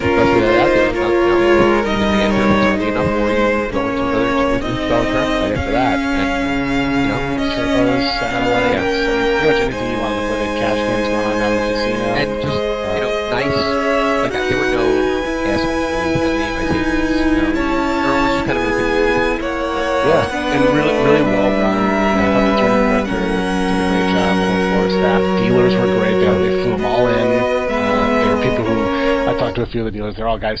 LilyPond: <<
  \new Staff \with { instrumentName = "violin" } { \time 4/4 \tempo 4 = 65 ais'8 c''8 cis''4 dis''8 cis''8 c''4 | cis''4 dis''4 f''2 | dis''8 f''4 g''4 gis''4.~ | gis''4. dis''4 e''4 fis''8 |
gis''2. a''4 | gis''4 fis''2 e''4~ | e''4 fis''2 cis''4~ | cis''4 dis''4 e''8. dis''16 cis''4 | }
  \new Staff \with { instrumentName = "violin" } { \time 4/4 f'4 ais'2 gis'4~ | gis'1~ | gis'4. ais'4 c''4.~ | c''2~ c''8 cis''4 b'8~ |
b'2. cis''4 | gis'4 cis''4 b'4. ais'8 | b'4 ais'2.~ | ais'4 b'2 ais'4 | }
  \new Staff \with { instrumentName = "viola" } { \time 4/4 cis'8 dis'8 f'4 dis'2 | cis'4 dis'4 cis'2~ | cis'2~ cis'8 dis'4.~ | dis'4. gis'2 fis'8~ |
fis'8 e'2.~ e'8~ | e'2 d'2 | cis'8 b8 cis'2 fis'4~ | fis'2 b4 cis'4 | }
  \new Staff \with { instrumentName = "cello" } { \time 4/4 ais4. gis8 g4 gis4 | ais4 c'4 cis'4 cis4 | cis'4 b8 ais4 gis4.~ | gis2~ gis8 cis'4 dis'8~ |
dis'8 e'4. dis'4 cis'4 | b4 ais4 b8 a8 g4~ | g4 fis2.~ | fis4 b4 gis4 ais4 | }
>>